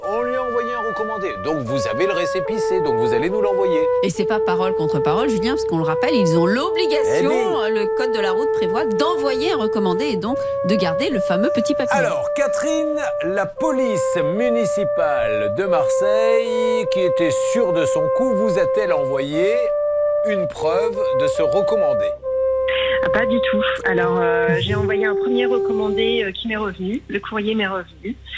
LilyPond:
\new Staff \with { instrumentName = "horn" } { \time 4/4 \tempo 4 = 73 d''2 cis''4 a'4 | b'4 a'2 b'4 | a'1~ | a'8 cis''4 d''2~ d''8~ |
d''8 c''4 d''4. c''4 | b'8 c''2. d''8~ | d''4 ais'8 c''8 d''4 c''4~ | c''4 ais'4 g'2 | }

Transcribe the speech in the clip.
On lui a envoyé un recommandé. Donc, vous avez le récépissé, donc vous allez nous l'envoyer. Et c'est pas parole contre parole, Julien, parce qu'on le rappelle, ils ont l'obligation, Eh le code de la route prévoit d'envoyer un recommandé et donc de garder le fameux petit papier. Alors, Catherine, la police municipale de Marseille, qui était sûre de son coup, vous a-t-elle envoyé une preuve de ce recommandé? Ah, pas du tout. Alors, euh, j'ai envoyé un premier recommandé euh, qui m'est revenu. Le courrier m'est revenu.